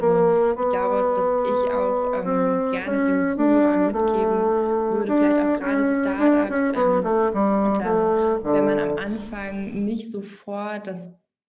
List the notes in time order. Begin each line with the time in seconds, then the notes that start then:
0.00 A#3
0.55 B3
2.24 C4
2.85 C#4
3.36 D4
3.92 A3
5.07 D4
5.60 C#4
6.18 D4
6.49 C#4
6.74 B3
7.03 A3
7.33 G3
7.82 A3
8.43 D3